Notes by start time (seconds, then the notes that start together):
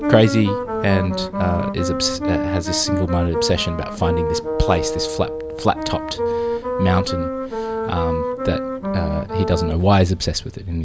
0.00 D4
0.21 C#4
0.43 B3
0.66 A3
0.87 G3
1.08 F#3
1.32 G3
1.75 C4
2.19 D4
2.64 D#4
2.85 D4
3.06 C4
3.32 A#3
3.54 G#3
3.99 A#3
4.42 D#3
5.74 D#4
6.16 A#3
6.61 B3
7.05 C4
7.50 A3
7.92 B3
8.36 C4
8.81 G3
9.27 A3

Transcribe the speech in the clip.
crazy and uh, is obs- uh, has this single-minded obsession about finding this place, this flat flat-topped mountain um, that uh, he doesn't know why he's obsessed with it. In